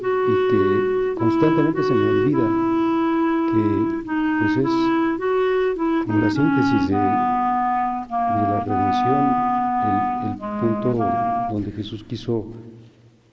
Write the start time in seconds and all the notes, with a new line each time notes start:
0.00 F#4
1.15 E4
1.73 F#4
2.30 E4
4.04 D#4
4.61 E4
5.18 F#4
5.75 E4
6.06 D#4
6.33 C#4
6.89 B3
8.08 A#3
8.65 B3
10.37 G#3
10.96 A#3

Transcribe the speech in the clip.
y que constantemente se me olvida que pues es como la síntesis de, pues, la redención, el, el punto donde Jesús quiso